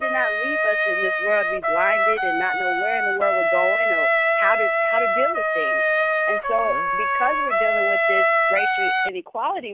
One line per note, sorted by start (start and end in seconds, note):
0.00 1.61 D#5
1.62 2.16 E5
2.16 3.20 F#5
3.20 5.33 E5
5.33 6.40 D#5
6.42 7.50 C#5
7.50 8.56 E5
8.56 9.09 F#5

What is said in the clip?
did not leave us in this world to be blinded and not know where in the world we're going or how to how to deal with things and so Yeah. because we're dealing with this racial inequality